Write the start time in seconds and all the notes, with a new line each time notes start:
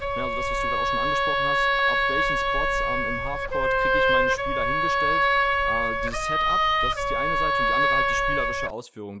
0.00 C#5
3.51 C5
4.36 C#5
6.12 D#5
6.95 C#5